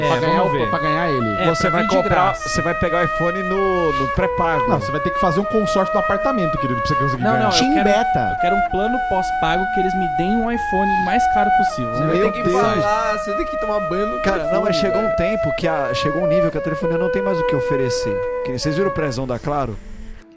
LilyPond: \new Staff \with { instrumentName = "flute" } { \time 4/4 \tempo 4 = 100 b'4 cis''4 e''2 | dis''2 cis''4 b'4 | cis''4 dis''2 cis''4 | fis''2 f''8 fis''4.~ |
fis''4. gis''4 fis''4 dis''8~ | dis''1 | e''2 cis''4 d''8 cis''8 | b'2. cis''4 | }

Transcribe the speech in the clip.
É, pra, ganhar o- pra ganhar ele. É, você vai comprar, você vai pegar o iPhone no, no pré-pago. Não, você vai ter que fazer um consórcio do apartamento, querido, pra você conseguir Não, ganhar. não, eu Team quero, Beta. eu quero um plano pós-pago que eles me deem um iPhone mais caro possível. Você vai ter que sai. falar, você tem que tomar banho no Cara, telefone, não, mas chegou um velho. tempo que a, chegou um nível que a telefonia não tem mais o que oferecer. Que vocês viram o prezão da Claro?